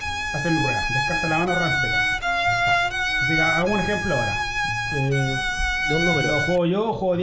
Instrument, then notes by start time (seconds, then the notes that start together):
violin
0.00 G#5
1.46 F#5
2.22 F5
2.90 F#5
3.66 G#5
5.11 F#5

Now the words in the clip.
hacen rueda. Descarta la mano, 7 cartas. Ja. Entonces, diga, hago un ejemplo ahora. Eh, De un lo número. juego yo, juego 10.